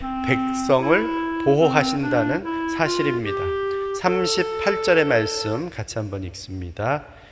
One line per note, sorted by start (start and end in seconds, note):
0.01 0.79 C4
0.79 1.59 E4
1.59 1.99 C4
1.99 2.39 D4
2.41 2.81 E4
2.81 3.21 F4
3.22 4.02 G4
4.03 5.61 A4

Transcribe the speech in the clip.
백성을 보호하신다는 사실입니다. 38절의 말씀 같이 한번 읽습니다.